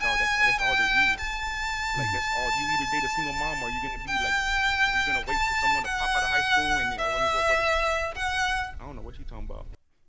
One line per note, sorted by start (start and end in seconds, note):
0.00 0.58 G#5
0.58 1.16 G5
1.18 4.06 A5
4.06 5.23 G5
5.27 5.84 A5
5.84 6.97 F#5
6.97 8.14 E5
8.15 8.73 F#5